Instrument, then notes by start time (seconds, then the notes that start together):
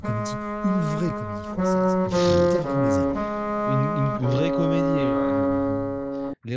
bassoon
0.02 G#3
1.56 F#3
2.11 F3
2.63 C#3
3.14 G#3
4.21 C#3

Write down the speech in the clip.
comédie, une vraie comédie française, telle qu'on les aime une, une, vraie comédie. Les